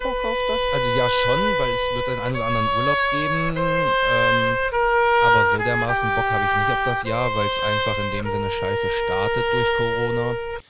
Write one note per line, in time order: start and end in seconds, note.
0.00 2.33 B4
2.33 3.51 C#5
3.55 4.72 C5
4.72 5.58 A#4
5.58 5.87 G#4
5.87 7.04 G4
7.04 8.22 C5
8.24 10.59 A#4